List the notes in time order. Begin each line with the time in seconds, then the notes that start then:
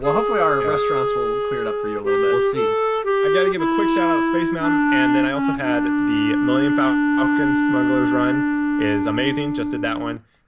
0.02 G#4
2.04 G4
2.54 A4
3.04 G4
3.56 E4
4.58 D4
5.31 C#4
5.61 D4